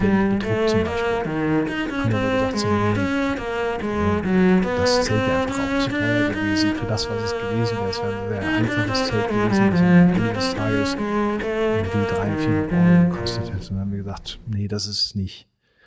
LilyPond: \new Staff \with { instrumentName = "cello" } { \time 4/4 \tempo 4 = 142 g4 a4 ais4 dis4 | dis'8 cis'8 c'4 gis4 cis'4 | ais4 gis4 fis4 b4 | c'4 cis'4 d'4 dis'4 |
ais1 | dis'8 d'8 c'8 ais8 gis8 g8 f4 | ais8 c'8 cis'4 gis4 a4 | ais4 dis4 f4 ais,4 | }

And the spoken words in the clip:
werden die bedruckt zum Beispiel. Haben wir aber gesagt so, ja, nee, äh, das Zelt wäre einfach auch zu teuer gewesen für das, was es gewesen wäre. Es wäre ein sehr einfaches Zelt gewesen, was dann am Ende des Tages irgendwie 300, 400 Euro gekostet hätte. Und dann haben wir gesagt, nee, das ist es nicht.